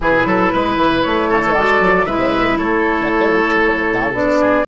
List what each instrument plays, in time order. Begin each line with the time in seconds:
0.00 bassoon E3, clarinet E4, oboe G#4, flute B4
0.25 bassoon F#3, oboe A4
0.52 bassoon G#3, oboe B4
0.77 bassoon E3
1.02 bassoon A3, flute C#5
1.29 oboe A4
1.54 bassoon G#3, clarinet F#4, flute D5
1.80 bassoon F#3
2.05 bassoon G#3, clarinet E4, oboe B4, flute E5
2.57 bassoon A3, oboe A4, flute C#5
4.13 bassoon B3, clarinet D4, flute D5
4.40 oboe G#4